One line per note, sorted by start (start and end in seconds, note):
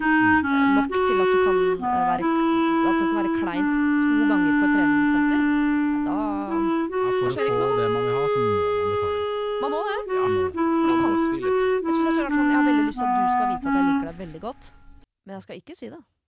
0.00 0.42 D#4
0.42 0.86 C#4
0.89 1.76 F#4
1.78 2.19 B3
2.19 3.50 E4
3.52 6.47 D4
6.47 6.88 E4
6.88 7.32 F#4
7.34 10.06 G#4
10.06 10.49 F#4
10.53 11.38 E4
11.38 11.81 F#4
11.81 12.25 E4
12.25 12.91 D4
12.93 13.59 B3
13.60 14.04 C#4